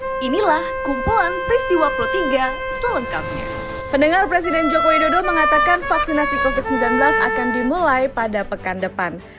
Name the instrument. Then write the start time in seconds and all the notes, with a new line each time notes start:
oboe
0.00 C5
4.43 E5
5.22 D5
5.81 C#5
5.92 D5
6.06 C#5
6.64 A4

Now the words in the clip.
inilah kumpulan peristiwa Pro 3 selengkapnya. Pendengar Presiden Joko Widodo mengatakan vaksinasi COVID-19 akan dimulai pada pekan depan.